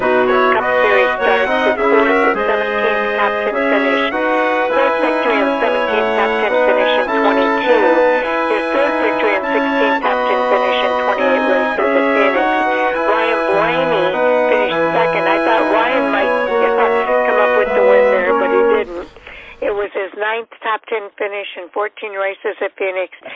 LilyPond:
<<
  \new Staff \with { instrumentName = "trumpet" } { \time 4/4 \tempo 4 = 102 b'8 cis''8 dis''4 fis''4 e''4 | dis''2 e''4 fis''4 | gis''2 fis''4. gis''8 | a''2 gis''2 |
a''4 b''2 gis''4 | e''4 fis''4 gis''2 | fis''4 gis''2. | fis''8 e''8 dis''4 e''4 cis''4 | }
  \new Staff \with { instrumentName = "clarinet" } { \time 4/4 fis'4 b'4 cis''8 dis''8 gis'8 ais'8 | c''2 cis''4 b'4~ | b'4 cis''2 b'4 | a'4 b'2. |
cis''4 dis''2. | cis''4. b'2~ b'8~ | b'2. cis''4~ | cis''4 b'2 ais'4 | }
  \new Staff \with { instrumentName = "trombone" } { \time 4/4 dis'8 e'8 fis'4. dis'8 e'8 fis'8 | gis'2. fis'4 | e'2. dis'4 | e'4 b4 e'2~ |
e'4 fis'2 dis'4 | gis'4 fis'4 e'2 | dis'4 e'2. | fis'2 b4 cis'4 | }
  \new Staff \with { instrumentName = "bassoon" } { \time 4/4 b,4 b4 ais8 c'8 cis'4 | gis2 cis'4 dis'4 | e'8 dis'8 cis'8 b8 a4 b4 | cis'4 dis'4 e'4 dis'4 |
cis'4 b2 c'4 | cis'4 dis'4 e'4 e4 | b4 e4 e'8 dis'8 cis'8 b8 | ais4 b4 gis4 ais4 | }
>>